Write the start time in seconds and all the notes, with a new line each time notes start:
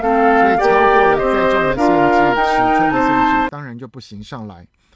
0.00 A3 C4 A4 F5
0.57 A#3 G4 D5 G5
1.15 C4 C5 D#5
1.76 D4 F4 A#4 F5
2.35 D#4 G5
2.90 C4 C5 A5